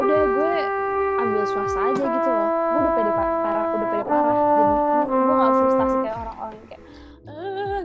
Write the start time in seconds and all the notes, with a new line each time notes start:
0.00 G4
2.02 E4
4.08 D4
5.07 C4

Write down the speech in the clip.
udah gue ambil swasta aja gitu loh. Gue udah pede pa- parah, udah pede parah. Jadi gue gue nggak frustasi kayak orang-orang kayak eh